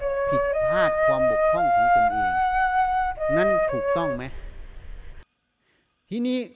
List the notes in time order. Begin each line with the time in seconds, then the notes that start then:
0.00 C#5
0.53 D#5
1.57 F5
2.09 F#5
3.17 D#5
3.68 C#5